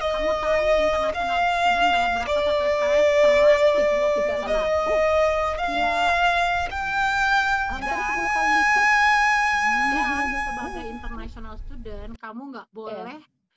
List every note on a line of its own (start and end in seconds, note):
0.00 1.11 D#5
1.14 2.25 F5
2.26 4.46 D5
4.46 5.57 D#5
5.57 6.68 F5
6.70 7.81 G5
7.81 11.14 G#5